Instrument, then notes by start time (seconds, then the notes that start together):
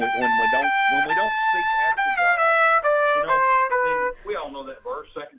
trumpet
0.00 G5
0.21 A5
0.63 G5
1.08 A5
1.96 G5
2.17 F5
2.37 E5
2.83 D5
3.28 C5
3.70 B4